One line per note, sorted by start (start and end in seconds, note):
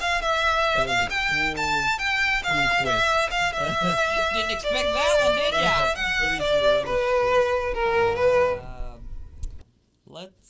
0.00 0.21 F5
0.21 0.86 E5
0.86 1.08 F5
1.10 1.54 G5
1.56 1.98 A5
1.98 2.42 G5
2.43 2.85 F5
2.85 3.29 E5
3.30 3.52 F5
3.52 4.62 E5
4.63 5.51 D5
5.51 5.95 E5
5.95 6.39 F#5
6.39 6.83 D5
6.85 7.73 B4
7.73 8.15 A#4
8.15 8.59 B4